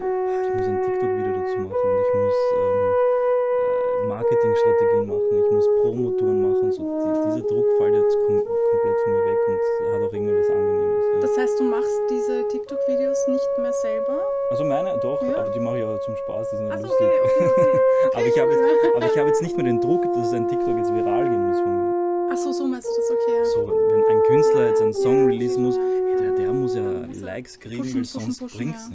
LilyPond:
\new Staff \with { instrumentName = "horn" } { \time 4/4 \tempo 4 = 71 fis'2 b'2~ | b'4 ais'4 gis'4 fis'4 | dis'8. gis'4~ gis'16 ais'2 | gis'2. cis''4~ |
cis''1 | c''4. ais'4 a'8 f'4~ | f'2. ais'4 | a'4. g'8 fis'2 | }